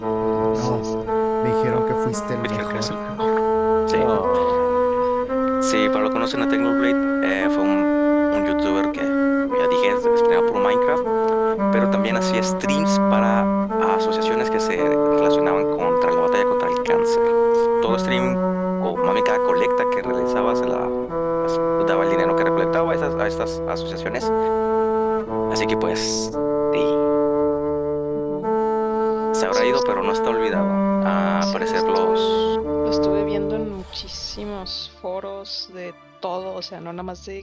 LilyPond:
\new Staff \with { instrumentName = "bassoon" } { \time 4/4 \tempo 4 = 57 a,4 a4 gis4 a4 | b4 c'4 cis'4 d'4~ | d'8 cis'8 b8 ais8 b8 a8 g8 fis8 | g4 a4 d4 b4 |
ais4 fis4 b4 b,4 | e2. a4 | a,4 d2 a4 | b8 a8 g4 a4 d4 | }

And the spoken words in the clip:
Y no, Sí, me dijeron que fuiste el mejor. es el mejor. Sí. Ah, Sí, para lo que conocen a Technoblade, eh, fue un, un youtuber que, como ya dije, streamaba por Minecraft, pero también hacía streams para asociaciones que se relacionaban contra la batalla contra el cáncer. Todo stream, o más bien cada colecta que realizaba, se la pues, daba el dinero que recolectaba a estas, a estas asociaciones. Así que pues, sí, se habrá Sí, ido, pero no está olvidado. A Sí, lo aparecer los... estuve- Lo estuve viendo en muchísimos foros de todo, o sea, no nada más de